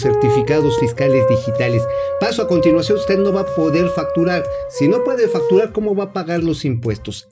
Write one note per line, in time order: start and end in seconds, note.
0.01 0.46 G#4
0.46 0.93 A#4
0.96 1.41 C5
1.41 2.36 C#5
2.38 2.85 C5
2.85 4.74 C#5
4.74 5.21 B4
5.22 5.67 A#4